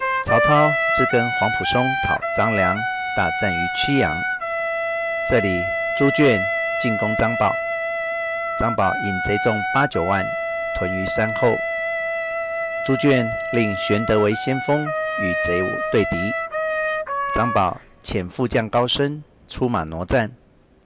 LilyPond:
\new Staff \with { instrumentName = "trumpet" } { \time 4/4 \tempo 4 = 109 c''8 d''8 e''4 fis''4 g''4 | e''4 fis''2. | e''1~ | e''1 |
fis''2 e''2~ | e''1~ | e''2 fis''4 dis''4~ | dis''4 e''4 dis''4 cis''4 | }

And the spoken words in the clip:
曹操自跟黄甫嵩讨张良，大战于曲阳。这里猪圈进攻张宝。张宝引贼众八九万屯于山后，猪圈令玄德为先锋，与贼对敌。张宝遣副将高升出马搦战，